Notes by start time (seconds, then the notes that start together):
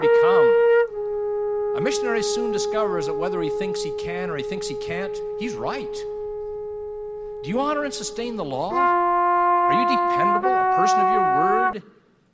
0.00 A#4
0.87 G#4
8.70 F4
10.42 F#4